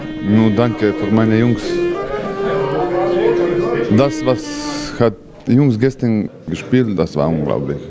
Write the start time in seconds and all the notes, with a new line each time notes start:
0.00 D#4
1.67 F4
1.94 G4
2.08 G#4
2.22 G4
2.78 F4
3.87 D#4
4.42 D4